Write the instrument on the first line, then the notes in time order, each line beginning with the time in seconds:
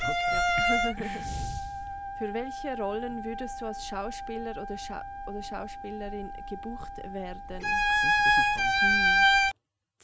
violin
0.00 F5
0.93 G5
7.62 G#5
8.57 G5